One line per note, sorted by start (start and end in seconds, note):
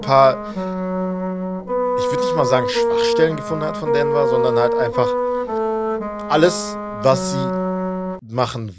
0.00 0.54 G#3
0.54 1.63 F#3
1.66 2.73 B3
2.73 3.27 A#3
3.28 3.82 G#3
3.84 4.91 A#3
4.91 5.45 B3
5.46 5.99 A3
5.99 7.08 G#3
7.09 8.18 F#3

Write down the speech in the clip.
paar, ich würde nicht mal sagen Schwachstellen gefunden hat von Denver, sondern halt einfach alles, was sie machen